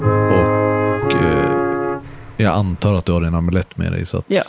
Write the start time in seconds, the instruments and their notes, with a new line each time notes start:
0.00 tuba G#2, trombone C4, horn D#4, trumpet G#4
1.01 tuba C#3, trombone C#4, horn F4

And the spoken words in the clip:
Och eh, jag antar att du har en amulett med dig så Ja.